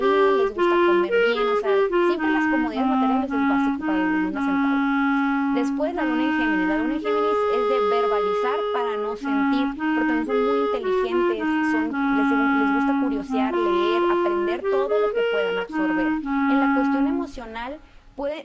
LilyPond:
\new Staff \with { instrumentName = "clarinet" } { \time 4/4 \tempo 4 = 111 g'4 f'4 ais'8 gis'8 g'8 f'8 | dis'4 c'4 cis'4 dis'4 | cis'2. dis'4~ | dis'4 gis'2.~ |
gis'4 cis'4 dis'4 gis'4 | fis'8 f'8 dis'4 cis'2~ | cis'8 c'8 f'2 g'8 gis'8 | ais'4 dis'4 cis'2 | }